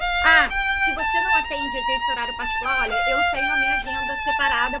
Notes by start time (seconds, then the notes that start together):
0.00 F5
0.50 G5
0.98 A5
1.44 A#5
2.40 A5
2.64 G5
2.90 F5
3.35 G5
3.85 A5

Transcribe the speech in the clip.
Ah, se você não atende desse horário particular, olha, eu tenho a minha agenda separada